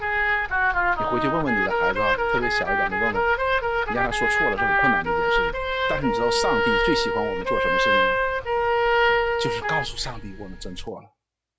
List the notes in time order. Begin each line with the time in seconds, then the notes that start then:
0.00 G#4
0.50 F#4
0.73 F4
0.95 D#4
1.46 G#4
1.69 A#4
1.94 C5
2.17 A#4
2.41 G#4
2.65 G4
2.90 G#4
3.13 A#4
3.37 C5
3.61 A#4
3.86 G#4
3.95 G4
4.10 G#4
4.56 G4
5.04 A#4
5.53 C5
6.02 A#4
7.45 C5
8.45 A#4
9.62 G#4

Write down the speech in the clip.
你回去问问你的孩子哈，特别小一点，你问问。你让他说错了是很困难的一件事情，但是你知道上帝最喜欢我们做什么事情吗？就是告诉上帝我们真错了。